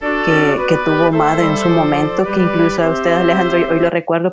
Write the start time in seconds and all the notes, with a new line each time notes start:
0.00 D4 F#4 A4 D5
0.26 C#4
0.56 B3 B4
0.84 G4
1.11 A3 A4 C5 E5
1.39 G3
1.67 F3 D5
2.23 G3 G4 B4
2.81 C4 C5 E5